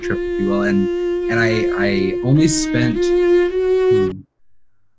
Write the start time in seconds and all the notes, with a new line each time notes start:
0.00 F4
2.36 D#4
2.95 F4
3.49 F#4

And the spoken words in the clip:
trip, if you will, and and I I only spent hmm,